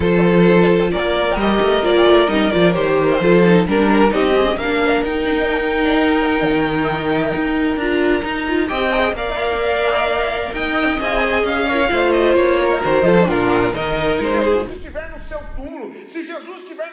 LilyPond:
<<
  \new Staff \with { instrumentName = "violin" } { \time 4/4 \tempo 4 = 131 c''2 d''4 dis''4 | d''4 dis''8 d''8 c''2 | ais'4 dis''4 f''4 g''4~ | g''1~ |
g''4 ais''2 g''4 | f''2. g''4 | gis''4 f''4. dis''8 cis''4 | c''4 ais'4 dis''4 c''4 | }
  \new Staff \with { instrumentName = "violin" } { \time 4/4 a'2 ais'2~ | ais'2. a'4 | ais'4 g'4 ais'2~ | ais'1~ |
ais'2. dis''4 | d''2. dis''4~ | dis''4. cis''8 c''4. ais'8~ | ais'8 a'8 f'4 ais'4. gis'8 | }
  \new Staff \with { instrumentName = "viola" } { \time 4/4 f'2. g'4 | f'4 dis'8 f'8 g'4 f'8 dis'8 | d'4 dis'8 gis'8 d'4 dis'4~ | dis'1~ |
dis'4 f'4 dis'8 f'8 g'8 gis'8 | ais'1 | gis'4. ais'8 f'2 | fis'8 f'16 dis'16 d'4 dis'2 | }
  \new Staff \with { instrumentName = "cello" } { \time 4/4 f2 ais4 g8 a8 | ais8 a8 g8 f8 dis4 f4 | g4 c'4 ais4 dis'4~ | dis'2 dis2 |
dis'4 d'4 dis'4 c'4 | ais2. dis'4 | c'4 cis'4 a4 ais4 | dis8 f8 ais,4 dis4 gis4 | }
>>